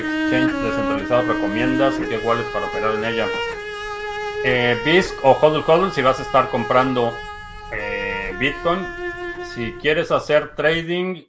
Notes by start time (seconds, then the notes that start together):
0.00 D#4
0.50 C#4
0.99 D#4
2.03 G#4
3.03 A#4
3.52 G#4
4.54 A#4
5.06 G#4
7.80 A#4
8.30 F4